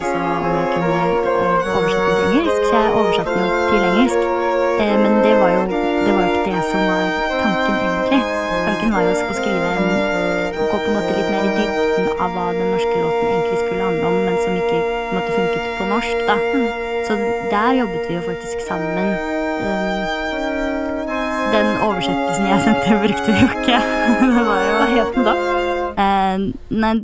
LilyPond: <<
  \new Staff \with { instrumentName = "violin" } { \time 4/4 \tempo 4 = 74 cis''2 fis''4 dis''4 | f''4 cis''4 c''4 f''4 | g''2 gis''4 f''4~ | f''4 g''2 f''4~ |
f''1~ | f''2. g''4~ | g''2 gis''4 f''4~ | f''8 fis''8 gis''4 fis''4 f''4 | }
  \new Staff \with { instrumentName = "flute" } { \time 4/4 gis'4 ais'8 c''8 cis''4 c''8 ais'8 | c''4 ais'4 a'4 ais'4~ | ais'4 c''2 ais'4~ | ais'1~ |
ais'1~ | ais'1~ | ais'2 c''4 gis'4~ | gis'2 cis''4 c''4 | }
  \new Staff \with { instrumentName = "horn" } { \time 4/4 f'2 ais'4 gis'4 | f'2 dis'4 f'4 | dis'2. d'8 c'8 | d'4 dis'2 d'4~ |
d'1~ | d'2. dis'4~ | dis'2. cis'4~ | cis'4 dis'4 cis'4 f'4 | }
  \new Staff \with { instrumentName = "bassoon" } { \time 4/4 cis'8 c'8 ais4 fis4 gis4 | a4 ais4 c'4 d'4 | dis'4 c'4 gis8 f8 ais8 gis8 | g8 f8 dis8 f8 g8 dis8 ais4~ |
ais1~ | ais2. dis'4~ | dis'4 cis'4 c'4 cis'4~ | cis'4 c'4 ais4 gis4 | }
>>